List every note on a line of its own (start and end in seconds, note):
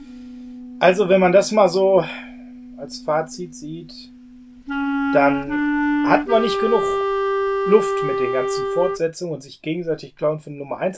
0.00 4.67 B3
4.67 5.45 C#4
5.47 6.24 D4
6.26 8.98 G4